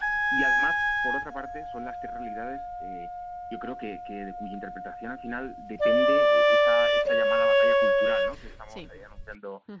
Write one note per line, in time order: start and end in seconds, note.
0.00 1.24 G#5
1.24 5.79 F5
5.79 7.05 D5
7.06 8.32 C#5